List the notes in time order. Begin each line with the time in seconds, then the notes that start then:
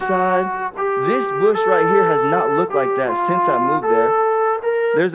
0.00 F#4
0.77 G4
1.53 A4
2.70 G4
3.07 F4
3.82 A4
4.62 A#4